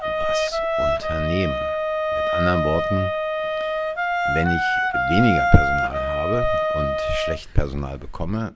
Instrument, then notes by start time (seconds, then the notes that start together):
clarinet
0.00 D#5
0.51 E5
1.00 D#5
3.95 F5
4.44 F#5
4.92 F5
5.90 D#5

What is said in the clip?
was unternehmen. Mit anderen Worten, wenn ich weniger Personal habe und schlecht Personal bekomme,